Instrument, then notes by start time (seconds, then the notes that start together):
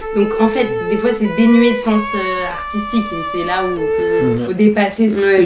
viola
0.00 A4
1.24 B4
1.88 C#5
2.53 D5
3.76 A4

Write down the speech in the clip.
Donc en fait, des fois, c'est dénué de sens euh, artistique et c'est là où Mm. il faut dépasser ce Ouais.